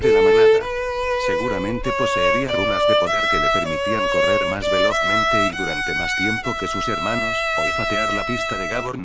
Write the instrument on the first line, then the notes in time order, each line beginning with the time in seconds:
violin
0.02 A4
0.60 B4
1.83 C#5
2.48 D5
3.06 E5
3.65 C#5
4.61 D5
4.90 E5
5.52 F#5
6.43 E5